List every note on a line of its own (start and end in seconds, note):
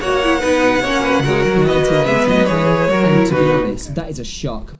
0.00 0.42 A#3
0.00 0.22 F#4
0.00 0.40 C#5
0.00 1.66 F#5
0.23 0.40 E4
0.40 0.83 B3
0.40 0.82 D#4
0.40 0.81 B4
0.82 1.25 A#3
0.82 1.22 C#4
0.82 1.02 C#5
1.02 1.22 B4
1.22 1.45 G#3
1.22 2.05 F#4
1.22 1.66 A#4
1.45 1.65 F#3
1.65 1.85 B3
1.65 2.90 B4
1.65 2.06 D#5
1.85 2.05 A#3
2.06 2.27 G#3
2.06 2.47 B3
2.06 2.26 E5
2.28 2.48 F#3
2.28 2.46 D#5
2.46 2.88 E3
2.46 2.89 G#4
2.46 3.28 C#5
2.88 3.30 F#3
2.88 3.11 F#4
2.88 3.31 A#4
3.13 3.34 E4
3.30 3.75 B2
3.30 3.75 D#4
3.30 3.72 F#4
3.30 3.71 B4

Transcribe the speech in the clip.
down. Did you know the year? this Nin- 1989 and to be honest okay. that is a shock